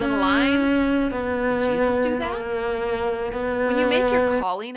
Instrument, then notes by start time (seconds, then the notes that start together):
cello
0.00 C#4
1.11 B3
2.21 A#3
3.32 B3